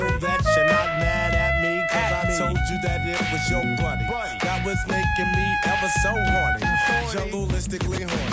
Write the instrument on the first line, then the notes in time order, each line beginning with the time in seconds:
trumpet
0.00 B4
0.22 C#5
0.44 D#5
0.84 E5
2.54 F#5
4.89 G#5
6.14 F#5
6.62 G#5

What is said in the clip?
I know that you're not mad at me, cause At I me. told you that it was your buddy. Buddy. That was making me ever so horny. Jungleistically horny.